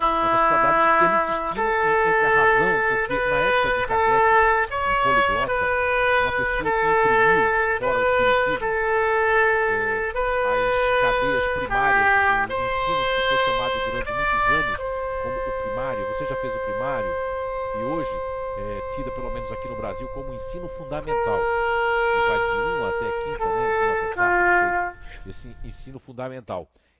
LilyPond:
\new Staff \with { instrumentName = "oboe" } { \time 4/4 \tempo 4 = 77 e'2 a'2 | b'4 a'4 cis''4 b'4~ | b'8 a'4. b'4 a'4~ | a'4 b'2 g'4 |
c''2 d''4 c''4~ | c''1~ | c''2. ais'4~ | ais'2 a'4 f'4 | }